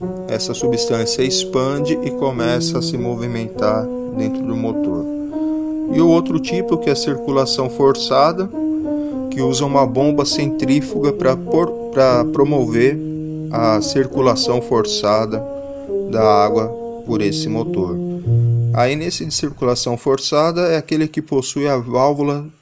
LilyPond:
\new Staff \with { instrumentName = "tuba" } { \time 4/4 \tempo 4 = 102 fis4 ais4 fis4 b4 | e4 fis4 b4 c'4 | d'4 dis'4 c'4 ais4~ | ais2~ ais8 dis'8 d'8 c'8 |
ais8 c'8 d'8 dis'8 c'8 gis8 f8 ais8~ | ais8 dis2~ dis8 dis'8 cis'8 | c'8 ais8 gis4 cis'4 g8 a8 | ais4 dis4 f4 ais,4 | }